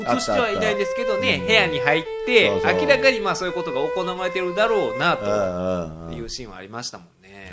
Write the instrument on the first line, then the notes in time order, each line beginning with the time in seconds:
violin
0.00 E5
0.64 C5
1.37 B4
2.04 A4
3.47 B4
4.15 C5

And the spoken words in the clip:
映してはいないんですけどねうん。部屋に入って明らかにまあそういうことが行われてるだろうなというシーンはありましたもんね。